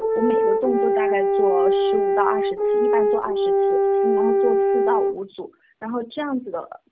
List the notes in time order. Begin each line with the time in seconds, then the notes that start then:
0.00 A4
0.63 G4
2.57 G#4
3.25 G4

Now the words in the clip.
我每个动作大概做十五到二十次，一般做二十次，然后做四到五组，然后这样子的